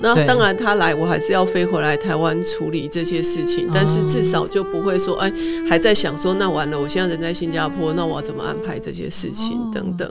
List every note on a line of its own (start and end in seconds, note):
0.00 2.96 A4
2.99 3.72 F4
3.72 4.46 F#4
4.48 5.21 G4
5.21 5.95 E4
5.96 7.44 D4
7.44 8.17 C#4
8.17 8.91 A3